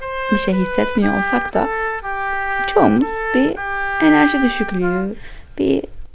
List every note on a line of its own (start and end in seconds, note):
0.00 0.50 C5
0.51 1.01 B4
1.01 1.51 G4
1.53 2.02 A4
2.02 3.00 G4
3.00 3.50 A4
3.55 4.81 G4
4.81 5.06 F4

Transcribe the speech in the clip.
bir şey hissetmiyor olsak da çoğumuz bir enerji düşüklüğü, bir